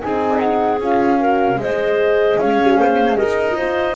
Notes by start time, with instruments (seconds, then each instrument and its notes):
0.00 double bass C4, horn D#4, clarinet G#4, flute G#5
0.38 flute F#5
0.80 double bass C#4, horn F4, flute F5
1.19 horn F#4, clarinet A#4
1.56 double bass G#3, horn G#4, clarinet C5, flute D#5
2.37 double bass C#4, clarinet C#5, flute F5
2.77 clarinet C5
3.16 double bass D#4, clarinet A#4, flute D#5
3.55 horn F4, clarinet C5